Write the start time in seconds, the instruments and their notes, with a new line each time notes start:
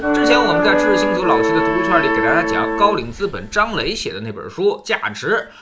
0.00 bassoon D3, clarinet D4, oboe F#4, flute D5
0.60 bassoon B3, oboe G#4
1.20 bassoon A3, clarinet E4, oboe A4, flute C#5